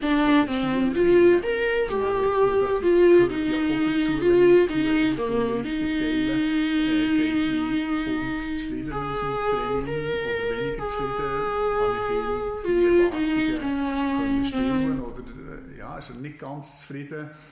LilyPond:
\new Staff \with { instrumentName = "viola" } { \time 4/4 \tempo 4 = 128 d'4 c'4 f'4 ais'4 | g'2 f'4 dis'4~ | dis'4 f'4 dis'4 ais4 | dis'1~ |
dis'2. gis'4~ | gis'4 ais'2 gis'4~ | gis'2. f'4 | dis'4 cis'2 c'4 | }